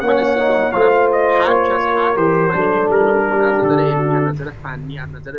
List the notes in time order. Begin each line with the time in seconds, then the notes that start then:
0.00 A#3 C#4 C#5 F#5
0.38 D#4
0.72 A3 F4 C5 F5
1.12 D#5
1.45 A#3 C#5
1.83 A#4
2.16 E3 G4 C5
2.52 F#3 D4 A4
2.89 G3 A#4
3.25 G4
3.62 D3 A4
3.96 F#4